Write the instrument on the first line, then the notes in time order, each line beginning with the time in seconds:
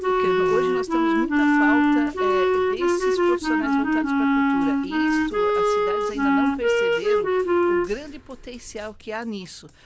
clarinet
0.00 F#4
0.87 E4
1.27 D4
2.14 F#4
2.77 F4
2.98 F#4
3.16 F4
3.41 D#4
3.62 C#4
3.83 D#4
4.03 C#4
4.87 D#4
5.30 G#4
6.13 C#4
6.60 A#4
7.02 G#4
7.23 F#4
7.44 F4